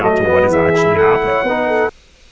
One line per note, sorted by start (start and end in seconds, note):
0.00 0.47 F#3
0.00 0.24 A3
0.00 0.49 F#4
0.00 0.51 D#5
0.25 0.73 B3
0.47 0.93 E3
0.47 0.96 G#4
0.47 0.97 E5
0.74 1.46 E4
0.93 1.41 A3
0.93 1.20 A4
0.93 1.89 F#5
1.24 1.47 C#5
1.43 1.89 B3
1.43 1.89 D#4
1.43 1.67 B4
1.67 1.89 A4